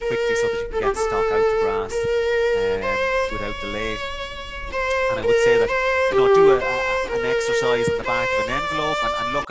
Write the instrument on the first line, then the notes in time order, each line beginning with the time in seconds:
viola
0.01 A#4
0.72 A4
0.82 G4
0.95 A4
1.90 A#4
2.82 C5
3.29 C#5
4.71 C5
5.23 A#4
5.68 C5
6.12 G4
6.60 C5
7.08 A#4
8.04 C5
8.48 D5